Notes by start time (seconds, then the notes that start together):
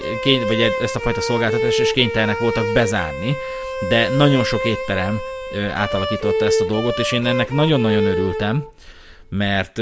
0.00 C5
0.97 A#4
1.47 A4
1.96 A#4
2.95 C5
5.76 D5
6.21 A4
6.73 D5
7.22 C5
7.50 A#4
7.71 A4